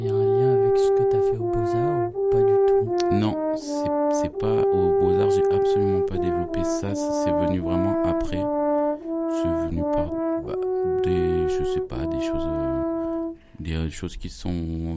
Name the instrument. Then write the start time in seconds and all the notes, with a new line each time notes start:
horn
0.00 G4
1.38 F4
2.13 G4
2.86 F4
3.23 D#4
3.60 D4
4.33 G4
6.12 F4
6.47 E4
6.86 D4
7.58 E4
8.26 D4
8.99 E4
9.75 D4
10.06 E4
10.44 F#4
11.91 E4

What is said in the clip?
y a un lien avec ce que tu as fait aux Beaux-Arts ou pas du tout? Non, c'est, c'est pas aux Beaux-Arts, j'ai absolument pas développé ça, ça c'est venu vraiment après. C'est venu par bah, des, je sais pas, des choses, euh, des choses qui sont